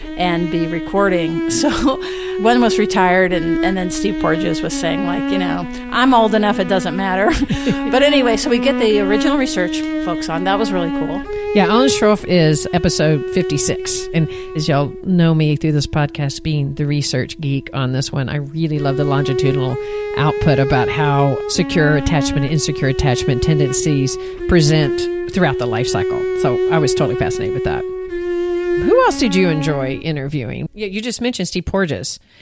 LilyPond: \new Staff \with { instrumentName = "viola" } { \time 4/4 \tempo 4 = 64 dis'4 e'4 fis'4. e'8 | dis'4 cis'4 b2 | cis'4 b8 cis'8 dis'4 cis'4 | gis'4 fis'2. |
e'1 | fis'4 gis'2 cis'4 | fis'2 f'4 fis'4~ | fis'2 f'4 cis'4 | }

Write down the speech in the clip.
and be recording. So one was retired and and then steve porges was saying like you know i'm old enough it doesn't matter. But anyway so we get the original research folks on. That was really cool. Yeah alan Sroufe is episode 56 and as y'all know me through this podcast being the research geek on this one i really love the longitudinal output about how secure attachment and insecure attachment tendencies present throughout the life cycle. So I was totally fascinated with that. Who else did you enjoy interviewing? Yeah, you just mentioned Steve Porges.